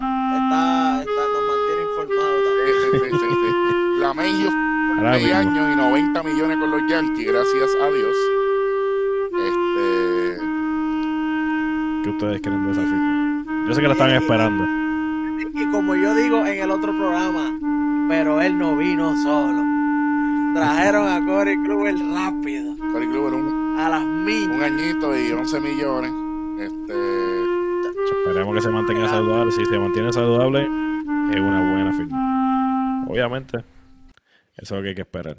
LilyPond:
\new Staff \with { instrumentName = "clarinet" } { \time 4/4 \tempo 4 = 58 c'4 gis'4 g'4 f'4 | dis'4 d'4 dis'4 g'4~ | g'4 f'4 dis'2 | d'4 dis'2 d'4 |
dis'4 d'2.~ | d'2 dis'2~ | dis'2 f'4 g'8 f'8~ | f'4. dis'8 d'4 c'4 | }